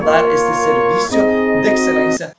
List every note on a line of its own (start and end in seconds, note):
0.00 1.10 A#3
0.00 1.09 F4
0.00 1.09 A#4
0.00 1.09 C#5
1.09 2.17 C4
1.09 2.17 D#4
1.09 1.63 G#4
1.09 2.17 D#5
1.63 2.17 F#4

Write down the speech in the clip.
dar este servicio de excelencia.